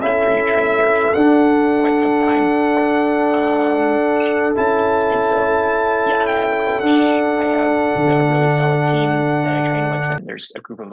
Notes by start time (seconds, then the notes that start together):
0.00 C#4 E4 A4 E5
1.14 D4 F#5
4.55 C#4 E4 A5
6.26 G5
6.80 D4 F#5
7.95 D3